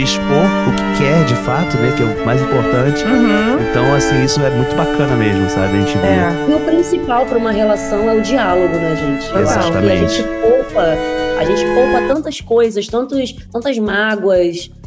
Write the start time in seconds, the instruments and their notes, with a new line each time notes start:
0.00 cello G3, viola D4, violin A#4 D5
0.72 violin E5
1.42 cello D3, violin A4 F5
2.14 cello A3, viola C#4, violin E5
2.84 viola D4, cello D4, violin F#5
3.57 cello C#4, viola E4, violin G5
4.27 viola D4, cello D4, violin F#5
5.72 cello D3
7.13 cello A3, viola C#4, violin E5
9.30 viola E4, violin C#5
10.68 viola D#4, violin B4 F#5
11.41 cello G#3, viola F4, violin G#5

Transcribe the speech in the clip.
expor o que quer de fato, né? Que é o mais importante. Uhum. Então, assim, isso é muito bacana mesmo, sabe? A gente vê. É. E o principal para uma relação é o diálogo, né, gente? Eu acho que a Exatamente. gente poupa, a gente poupa tantas coisas, tantos, tantas mágoas,